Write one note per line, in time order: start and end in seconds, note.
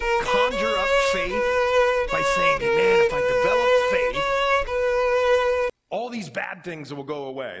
0.00 0.24 A#4
0.24 0.50 B4
0.50 1.28 C#5
1.29 2.07 B4
2.07 2.59 C#5
2.60 3.09 A#4
3.09 4.12 B4
4.13 4.64 C#5
4.66 5.70 B4